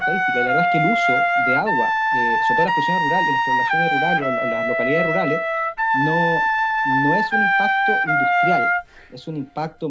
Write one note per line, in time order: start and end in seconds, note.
0.00 0.48 F#5
0.48 1.63 F5
1.65 2.67 A5
2.67 3.69 A#5
3.69 4.20 G5
4.21 5.74 E5
5.77 7.31 A5
7.31 8.07 G5
8.07 8.83 F5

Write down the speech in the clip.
estadísticas. Y la verdad es que el uso de agua, eh, sobre todo las presiones rurales, las poblaciones rurales o las localidades rurales, no, no es un impacto industrial, es un impacto